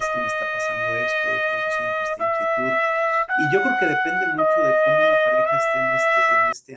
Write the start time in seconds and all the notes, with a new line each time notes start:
0.00 D#5
2.19 E5
3.28 F#5
4.37 D#5
5.45 E5